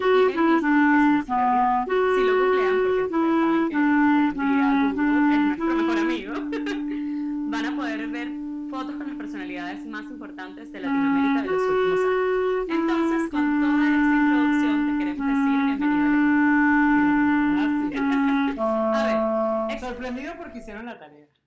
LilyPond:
\new Staff \with { instrumentName = "clarinet" } { \time 4/4 \tempo 4 = 97 fis'8 e'8 d'4 b4 fis'4~ | fis'4 e'4 d'4 cis'4 | d'4 e'4 d'2~ | d'1~ |
d'4. cis'4 fis'4.~ | fis'8 e'4 d'2~ d'8~ | d'8 cis'4 d'2~ d'8~ | d'4 cis'4 a2 | }